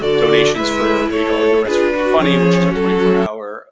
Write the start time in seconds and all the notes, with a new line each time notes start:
0.00 D3 F#4 A4 D5
0.54 G#3 E4 B4 E5
1.10 A3 A4 C#5
1.65 D4 F4 G#4 B4
1.94 F#4
2.18 F3 C#4 G#4 C#5
2.70 F#3 F#4 A4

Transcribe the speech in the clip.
donations for you know No Rest for the Funny, which is our 24 hour